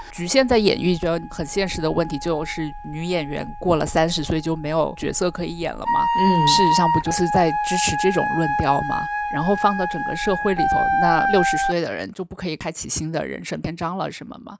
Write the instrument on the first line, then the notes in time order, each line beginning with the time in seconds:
flute
0.00 G#5
5.84 A#5
7.05 G#5
10.56 G5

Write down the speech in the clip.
局限在演艺圈很现实的问题，就是女演员过了三十岁就没有角色可以演了嘛？嗯事实上不就是在支持这种论调吗？然后放到整个社会里头，那六十岁的人就不可以开启新的人生篇章了，什么吗？